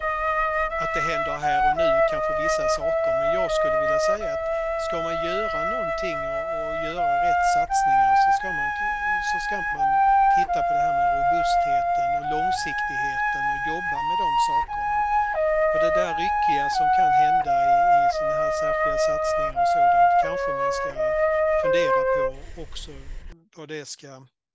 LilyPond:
\new Staff \with { instrumentName = "flute" } { \time 4/4 \tempo 4 = 86 dis''4 e''4 fis''8 e''8 dis''4 | e''4 dis''4 e''2~ | e''2 f''4 g''4 | gis''2 g''4 f''4~ |
f''4. fis''8 gis''2 | ais''4 gis''4 dis''4 gis''4 | fis''4 f''4 dis''2 | f''4 cis''4 dis''4 c''4 | }